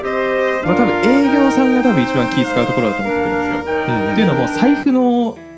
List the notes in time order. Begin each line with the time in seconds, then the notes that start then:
0.00 C4 G4 C5 D#5
0.61 D4 F4 A#4 F5
1.22 D#4 G5
1.81 C4 C5
2.43 G#3 F5
3.02 A#3 D4 A#4
3.64 D#3 D#4 G5
4.25 D4